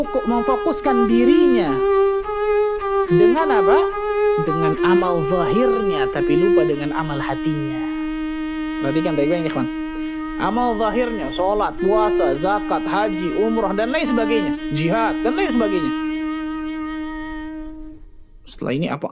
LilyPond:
\new Staff \with { instrumentName = "viola" } { \time 4/4 \tempo 4 = 107 gis'4. g'8 f'4 g'4 | gis'4 g'8 f'8 g'4 gis'4 | g'8 f'8 g'2 f'4 | dis'1~ |
dis'1~ | dis'4 f'4 dis'2~ | dis'4 d'4 dis'2~ | dis'1 | }